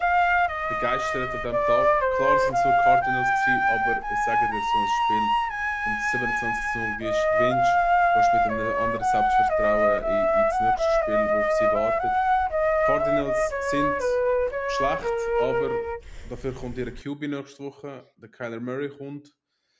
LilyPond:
\new Staff \with { instrumentName = "flute" } { \time 4/4 \tempo 4 = 120 f''4 dis''2 d''4 | c''4 f''4 g''2 | gis''4 ais''2 gis''4~ | gis''2 dis''4 f''4~ |
f''4 cis''4 fis''4 dis''4 | e''4 fis''8 e''8 dis''4. e''8 | fis''4 dis''4 e''8 dis''8 cis''4 | b'4 cis''4 ais'2 | }